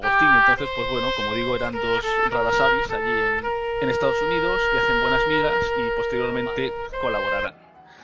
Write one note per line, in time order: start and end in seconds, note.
0.02 0.57 G4
0.57 1.72 C5
1.73 2.02 A#4
2.02 2.30 A4
2.30 2.88 A#4
2.89 3.42 A4
3.42 6.88 A#4
6.92 7.48 C5